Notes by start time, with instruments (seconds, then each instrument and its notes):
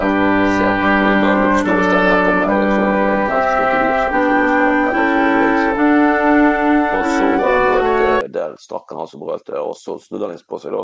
0.00 bassoon G2, clarinet D4, oboe G4, flute B4
0.81 bassoon G3
1.22 flute C5
1.64 bassoon F#3, oboe A4, flute D5
2.45 bassoon G3, oboe G4, flute B4
3.28 clarinet C4, bassoon C4, flute E5
4.11 bassoon B3, clarinet D4, flute G5
4.90 bassoon C#4, clarinet E4, oboe A4
5.75 clarinet D4, bassoon D4, flute F#5
6.99 bassoon C#4, clarinet E4
7.37 bassoon B3, clarinet F#4, oboe D5
7.79 bassoon A3, oboe C#5